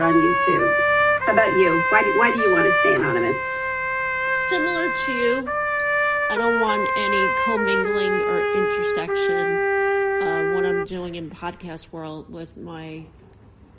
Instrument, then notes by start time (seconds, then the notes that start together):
trumpet
0.00 C#5
0.58 D5
1.20 C5
2.37 D5
3.02 C5
5.46 D5
6.35 A#4
6.67 C5
7.56 A#4
7.84 G#4
9.07 G4